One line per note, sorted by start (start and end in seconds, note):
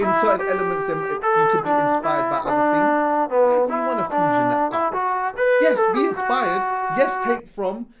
0.01 0.38 E4
0.38 1.21 G4
1.22 1.63 A4
1.64 2.02 D4
2.02 2.43 E4
2.48 3.29 D4
3.29 3.69 B3
3.69 4.10 E4
4.10 4.71 D4
4.71 4.92 E4
4.93 5.34 F#4
5.37 5.76 B4
5.76 5.94 A4
5.94 6.15 G4
6.16 7.39 F#4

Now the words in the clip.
in certain elements, then you could be inspired by other things. Why do you want to fusion that up? Yes, be inspired. Yes, take from.